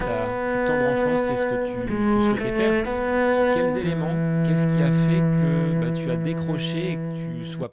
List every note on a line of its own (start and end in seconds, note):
0.00 1.87 B3
1.89 2.37 G#3
2.39 2.85 A3
2.85 3.81 B3
3.84 7.63 E3